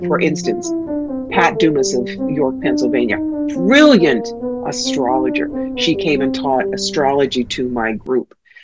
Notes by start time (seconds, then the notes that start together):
0.00 F3
0.44 F4
0.63 E4
0.86 D4
1.07 C4
1.32 A#3
1.53 A3
1.75 G3
2.18 C4
2.62 D4
3.09 D#4
3.31 D4
3.53 C4
3.98 A#3
4.40 B3
4.84 C4
5.06 D#4
5.27 D4
5.52 C4
5.74 B3
5.93 G3
6.15 C4
6.59 G3